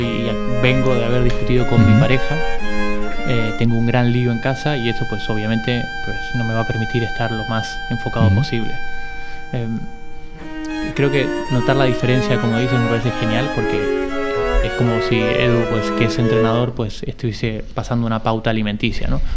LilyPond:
<<
  \new Staff \with { instrumentName = "violin" } { \time 4/4 \tempo 4 = 115 dis''2. f''4 | g''4 gis''8. f''4~ f''16 g''4~ | g''1~ | g''1~ |
g''1~ | g''8 gis''8 ais''2 gis''8 fis''8~ | fis''4 gis''2 e''4 | fis''8 e''8 d''4 e''4 cis''4 | }
  \new Staff \with { instrumentName = "violin" } { \time 4/4 c''2. cis''4~ | cis''4 c''4 ais'2~ | ais'1~ | ais'1~ |
ais'1~ | ais'2 dis''2 | cis''4 dis''4 gis'4 cis''4~ | cis''4 b'2 a'4 | }
  \new Staff \with { instrumentName = "viola" } { \time 4/4 gis'1 | ais'4 dis'4 d'4 dis'4~ | dis'1~ | dis'1~ |
dis'1~ | dis'4 f'4 fis'4 gis'4 | cis'4 dis'4 e'8 fis'8 gis'4 | fis'2 e'2 | }
  \new Staff \with { instrumentName = "cello" } { \time 4/4 gis2. cis'4 | ais4 gis4 ais4 dis4~ | dis1~ | dis1~ |
dis1 | dis'4 d'4 dis'4 gis4 | ais4 c'4 cis'4. b8 | ais4 b8 a8 gis4 a4 | }
>>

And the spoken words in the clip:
y vengo de haber discutido con mi pareja, eh, tengo un gran lío en casa y esto pues obviamente pues, no me va a permitir estar lo más enfocado posible. Em, creo que notar la diferencia, como dices, me parece genial porque es como si Edu, pues, que es entrenador, pues estuviese pasando una pauta alimenticia, ¿no?